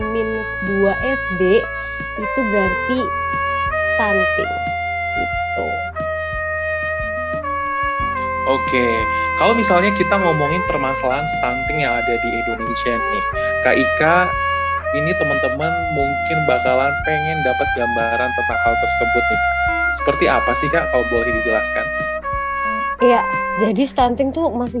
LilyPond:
\new Staff \with { instrumentName = "trumpet" } { \time 4/4 \tempo 4 = 81 cis''2. c''4 | cis''4 dis''4 f''2 | dis''2 cis''4 c''4~ | c''2. f''4~ |
f''4 cis''4 dis''4 cis''4 | dis''4 f''2 g''4 | gis''4 f''2 cis''4 | dis''2 cis''4 c''4 | }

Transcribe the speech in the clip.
minus 2 SD, itu berarti stunting. Gitu. Oke, kalau misalnya kita ngomongin permasalahan stunting yang ada di Indonesia nih, Kak Ika, ini teman-teman mungkin bakalan pengen dapat gambaran tentang hal tersebut nih Kak. Seperti apa sih Kak kalau boleh dijelaskan? Iya, jadi stunting tuh masih